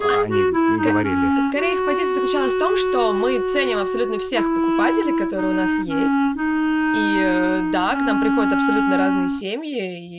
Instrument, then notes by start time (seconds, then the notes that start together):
clarinet
0.00 G#4
0.28 F#4
0.52 E4
0.77 D#4
1.02 C#4
1.54 F#4
4.32 E4
5.33 D#4
5.85 C#4
6.34 D#4
7.90 C#4